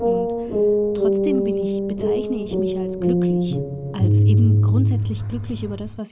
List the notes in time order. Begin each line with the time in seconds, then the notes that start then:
0.00 A#3
0.51 G#3
0.97 G3
2.00 G#3
2.51 F#3
3.00 F3
3.50 C#3
3.99 G#2